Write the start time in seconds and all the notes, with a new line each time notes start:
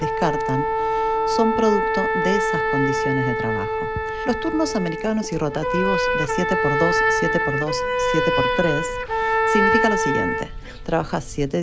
0.00 A4
5.61 B4
6.26 A4
7.66 B4
9.08 A4